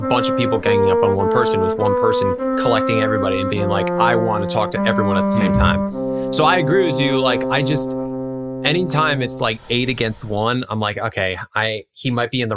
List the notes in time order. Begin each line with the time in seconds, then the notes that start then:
0.00 C4
0.63 A#3
1.17 A3
1.77 B3
2.37 C4
3.54 F3
4.73 G3
5.90 C3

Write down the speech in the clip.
bunch of people ganging up on one person. It was one person collecting everybody and being like, I want to talk to everyone at the same mm-hmm. time. So I agree with you. Like I just anytime it's like eight against one, I'm like, okay, I he might be in the